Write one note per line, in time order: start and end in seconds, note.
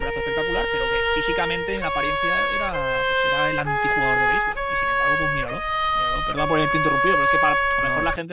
0.00 1.80 A#4
1.80 2.71 C#5
2.72 3.63 C5
3.65 4.55 G#4
4.55 5.46 C#5
5.48 6.36 D#5
6.36 8.16 C#5